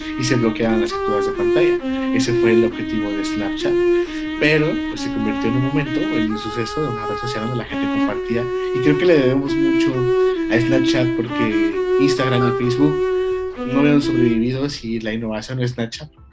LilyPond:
\new Staff \with { instrumentName = "viola" } { \time 4/4 \tempo 4 = 133 dis'4. f'8 g'4 f'4 | c'4 f'4 dis'2 | f'4 dis'2 cis'4~ | cis'4 dis'4 gis'2~ |
gis'4 cis'4 fis'2~ | fis'4 e'4 fis'4 e'4~ | e'4 d'8 e'8 fis'4 g'4 | fis'2 b4 e'4 | }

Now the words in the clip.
y se bloquearan las capturas de pantalla ese fue el objetivo de Snapchat. Pero pues se convirtió en un momento en el suceso de una red social donde la gente compartía y creo que le debemos mucho a Snapchat porque Instagram y Facebook no hubieran sobrevivido si la innovación es Snapchat.